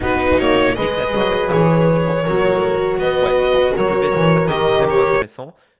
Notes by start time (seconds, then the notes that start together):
0.00 B3 D#4 F#4 B4
0.39 A#3 C#5
0.74 G#3 G#4 B4 D#5
1.14 F#3
1.51 E3 C#5
2.23 F#3 F#4 A#4
2.98 B3 B4 D#5
3.76 F#3 A#4 C#5
4.15 E3
4.47 D#3 G4 D#5
4.89 C#5